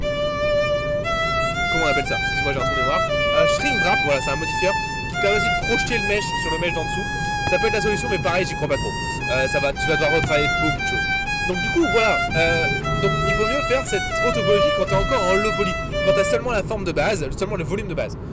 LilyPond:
\new Staff \with { instrumentName = "violin" } { \time 4/4 \tempo 4 = 117 d''2 e''4 f''4 | g''4 e''4 d''4 g''4 | a''2 f''4 g''8 gis''8 | ais''4 gis''2.~ |
gis''4 ais''4 gis''4 g''4 | f''4 g''4 gis''8 g''8 f''4 | g''4 e''2 fis''8 e''8 | d''4 e''2 d''4 | }